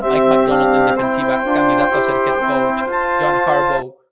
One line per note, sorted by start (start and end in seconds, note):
0.00 0.47 C4
0.00 1.44 C4
0.00 0.95 G4
0.00 0.48 E5
0.47 0.95 D4
0.47 0.97 F5
0.95 1.45 E4
0.95 3.81 C5
0.95 2.89 G5
1.44 1.90 D4
1.44 1.92 F4
1.90 2.37 E4
1.90 2.39 G4
2.39 2.85 C4
2.39 2.88 E4
2.85 3.80 F4
2.85 3.82 F4
2.85 3.82 A5